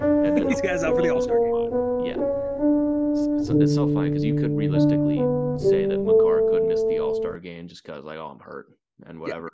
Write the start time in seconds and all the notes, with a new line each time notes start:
0.00 D4
0.43 C#4
0.87 B3
1.28 A#3
1.71 B3
2.17 C#4
2.58 D4
3.50 D3
4.73 D4
5.16 B3
5.63 G3
6.04 A3